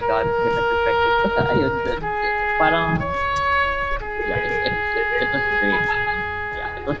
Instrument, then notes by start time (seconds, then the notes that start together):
oboe
0.00 A#4
2.01 G#4
2.99 C#5
4.00 G#4